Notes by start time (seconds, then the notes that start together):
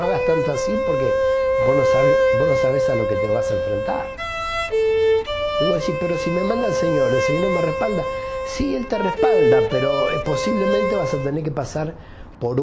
0.00 B4
0.53 C5
4.17 E5
4.70 A4
5.26 D5
5.79 C5
8.91 A#4
9.16 A4
9.70 D5
10.24 C5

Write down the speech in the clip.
hagas tanto así porque vos no sabes a lo que te vas a enfrentar. Y vos decís, pero si me manda el Señor, el Señor no me respalda. Sí, Él te respalda, pero eh, posiblemente vas a tener que pasar por